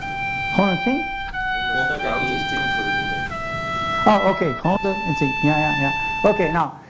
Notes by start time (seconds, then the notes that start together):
0.00 G5
1.32 F#5
1.98 G5
3.30 E5
4.63 A5